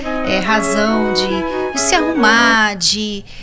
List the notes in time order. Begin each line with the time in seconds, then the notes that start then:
0.00 C4 D#4 D#5 G#5
0.24 F#5
0.44 C#4 G#4 C#5 E5
0.86 D#4 F#4 B4 F#5
1.28 E4 G#5
1.50 D#4 F#4
1.73 C#4 G#4 E5
1.94 B3 D#5
2.13 A#3 C#4 C#5 F#5
2.34 G#3 B4 E5